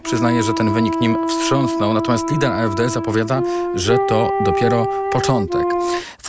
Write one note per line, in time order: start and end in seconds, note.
0.00 3.30 E4
3.30 3.84 F4
3.84 5.45 G4
5.45 6.00 F4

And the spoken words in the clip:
przyznaje, że ten wynik nim wstrząsnął, natomiast lider AfD zapowiada, że to dopiero początek. W